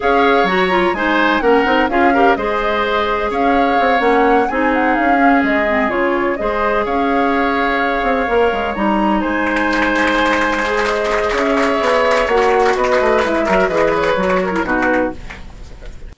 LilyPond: <<
  \new Staff \with { instrumentName = "flute" } { \time 4/4 \tempo 4 = 127 f''4 ais''4 gis''4 fis''4 | f''4 dis''2 f''4~ | f''8 fis''4 gis''8 fis''8 f''4 dis''8~ | dis''8 cis''4 dis''4 f''4.~ |
f''2~ f''8 ais''4 gis''8~ | gis''2. dis''4 | e''2 fis''4 dis''4 | e''4 dis''8 cis''4. b'4 | }
  \new Staff \with { instrumentName = "oboe" } { \time 4/4 cis''2 c''4 ais'4 | gis'8 ais'8 c''2 cis''4~ | cis''4. gis'2~ gis'8~ | gis'4. c''4 cis''4.~ |
cis''2.~ cis''8 c''8~ | c''1 | cis''2. b'4~ | b'8 ais'8 b'4. ais'8 fis'4 | }
  \new Staff \with { instrumentName = "clarinet" } { \time 4/4 gis'4 fis'8 f'8 dis'4 cis'8 dis'8 | f'8 g'8 gis'2.~ | gis'8 cis'4 dis'4. cis'4 | c'8 f'4 gis'2~ gis'8~ |
gis'4. ais'4 dis'4.~ | dis'2~ dis'8 gis'4.~ | gis'2 fis'2 | e'8 fis'8 gis'4 fis'8. e'16 dis'4 | }
  \new Staff \with { instrumentName = "bassoon" } { \time 4/4 cis'4 fis4 gis4 ais8 c'8 | cis'4 gis2 cis'4 | c'8 ais4 c'4 cis'4 gis8~ | gis8 cis4 gis4 cis'4.~ |
cis'4 c'8 ais8 gis8 g4 gis8~ | gis1 | cis'4 b4 ais4 b8 a8 | gis8 fis8 e4 fis4 b,4 | }
>>